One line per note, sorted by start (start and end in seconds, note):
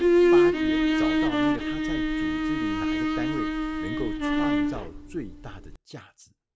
0.00 0.53 F4
0.53 1.30 D#4
1.30 1.56 D4
1.59 4.20 D#4
4.20 4.72 D4